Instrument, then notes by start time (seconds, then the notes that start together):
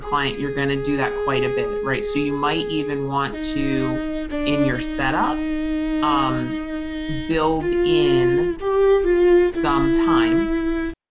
viola
0.02 G#4
3.32 D#4
4.30 D4
4.73 D#4
7.61 F4
8.60 G4
9.04 F4
9.54 E4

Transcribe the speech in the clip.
client you're going to do that quite a bit right so you might even want to in your setup um, build in some time